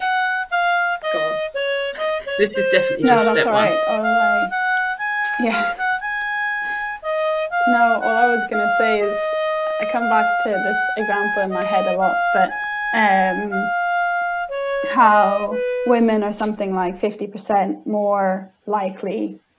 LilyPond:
\new Staff \with { instrumentName = "clarinet" } { \time 4/4 \tempo 4 = 120 fis''4 f''4 dis''4 cis''4 | dis''8 cis''8 c''4 ais'4 dis''4 | f''4 fis''4 gis''4 f''8 fis''8 | gis''2 dis''4 f''4 |
fis''4 f''4 dis''2 | f''4 fis''4 gis''4 dis''4 | f''4 gis''2 f''4~ | f''4 cis''4 dis''4 b'4 | }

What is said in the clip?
Go on. This is definitely no, just that's step all one. right. All right. Yeah. No, all I was gonna say is I come back to this example in my head a lot, but um, how women are something like fifty percent more likely